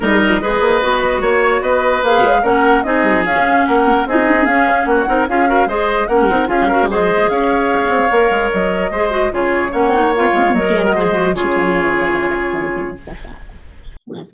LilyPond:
<<
  \new Staff \with { instrumentName = "flute" } { \time 4/4 \tempo 4 = 148 dis''2. cis''4 | dis''4 f''4 fis''4 dis''4 | f''4 fis''4 dis''4 f''4 | fis''4 f''4 dis''4 fis''4 |
f''4 dis''4 f''2~ | f''4 dis''2 cis''4 | fis''4 f''4 dis''2 | cis''1 | }
  \new Staff \with { instrumentName = "oboe" } { \time 4/4 ais'4 b'2 cis''4 | b'2 ais'4 gis'4~ | gis'4 ais'4 gis'2 | fis'8 ais'8 gis'8 ais'8 c''4 ais'4 |
gis'8 ais'8 c''4 cis''2~ | cis''2 c''4 gis'4 | cis''2~ cis''8. ais'16 c''4 | gis'1 | }
  \new Staff \with { instrumentName = "clarinet" } { \time 4/4 dis'4 gis'4 fis'2~ | fis'4 gis'4 cis'4 dis'4 | cis'2 dis'4 cis'4~ | cis'8 dis'8 f'8 fis'8 gis'4 cis'8 dis'8 |
f'8 fis'8 gis'2. | ais'2 gis'8 fis'8 f'4 | cis'8 dis'8 f'4 ais'4 gis'8 fis'8 | f'1 | }
  \new Staff \with { instrumentName = "bassoon" } { \time 4/4 g4 gis8 ais8 b4 ais4 | b4 ais8 gis8 ais4 c'4 | cis'4 ais4 c'4 cis'4 | ais8 c'8 cis'4 gis4 ais8 c'8 |
cis'4 gis4 cis'4. c'8 | ais8 gis8 fis4 gis4 cis4 | ais4. gis8 fis4 gis4 | cis1 | }
>>